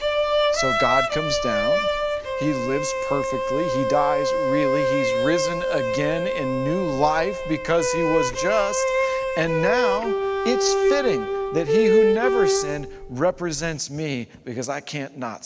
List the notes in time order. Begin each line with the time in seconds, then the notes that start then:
0.00 D5
0.56 E5
1.09 D5
2.24 C5
7.77 B4
8.34 C5
9.46 B4
10.03 G4
11.65 A4
12.20 G4